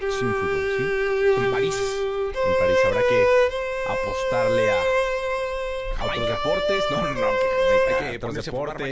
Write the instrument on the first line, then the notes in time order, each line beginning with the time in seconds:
violin
0.00 G4
2.34 C5
2.92 B4
3.49 C5
6.00 D5
7.15 C5